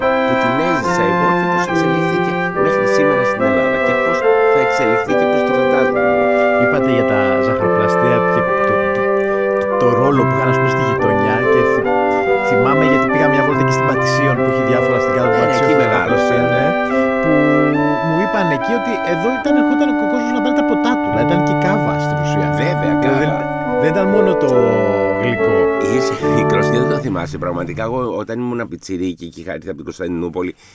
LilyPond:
<<
  \new Staff \with { instrumentName = "trumpet" } { \time 4/4 \tempo 4 = 71 g''4 a''4 g''4 d''4 | e''4 f''4 g''4 f''4 | e''4 d''2. | c''4 d''4 f''4 e''8 d''8 |
c''8 d''8 e''4 f''4 g''4 | e''4 a''4 g''4 fis''4~ | fis''1~ | fis''4 e''2 d''4 | }
  \new Staff \with { instrumentName = "horn" } { \time 4/4 c''2. b'4 | c''2 d''8 c''8 d''4 | c''2. b'4 | g'1~ |
g'4 c''2 d''4 | c''4 a'2.~ | a'1 | b'2 a'8 g'8 fis'4 | }
  \new Staff \with { instrumentName = "trombone" } { \time 4/4 e'4 f'4 g'2~ | g'4 a'4 g'2~ | g'4 a'4 g'4. f'8 | e'4 d'8 c'8 d'8 b8 c'8 d'8 |
e'8 f'8 g'4 a'4 g'4~ | g'4 e'2 d'4~ | d'1~ | d'2 cis'4 a4 | }
  \new Staff \with { instrumentName = "tuba" } { \time 4/4 c'4 f4 e8 f8 g4 | c'8 b8 a4 b2 | c'4 f4 g2 | c4 b8 a8 b8 g8 c'4 |
c4 c'8 b8 a4 b4 | c'4 cis'2 d'4~ | d'4 d2 d'8 cis'8 | b8 a8 g4 a4 d4 | }
>>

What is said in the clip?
που την έζησα εγώ και πώς εξελίχθηκε μέχρι σήμερα στην Ελλάδα και πώς θα εξελιχθεί και πώς τη φαντάζομαι εγώ. Είπατε για τα ζαχαροπλαστεία και το, το, το- το ρόλο που είχαν ας πούμε, στη γειτονιά και θυ- θυμάμαι γιατί πήγα μια βόλτα εκεί στην Πατησίων που έχει διάφορα στην κάτω του Ναι, ναι, Πατησίων εκεί στα μεγάλωσα, ζαχαροπλαστεία, ναι. που μου είπαν εκεί ότι εδώ ήταν ερχόταν ο κόσμος να πάρει τα ποτά του. Δηλαδή ήταν και η κάβα στην ουσία. Βέβαια, Δηλαδή, κάβα. δεν, δεν ήταν μόνο το γλυκό. Είσαι μικρός και δεν το θυμάσαι. Πραγματικά, εγώ όταν ήμουν πιτσιρίκι και είχα έρθει από την Κωνσταντινούπολη